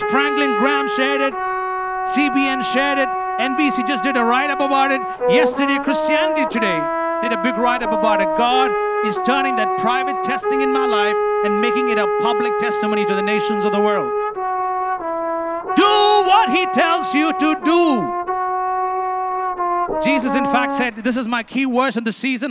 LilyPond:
\new Staff \with { instrumentName = "trombone" } { \time 4/4 \tempo 4 = 92 gis'2 fis'2~ | fis'1 | b8 cis'8 dis'4 e'2 | dis'4 gis'4 fis'2 |
gis'1~ | gis'2 fis'4 e'4 | fis'2. f'4 | fis'2 f'8 dis'8 cis'4 | }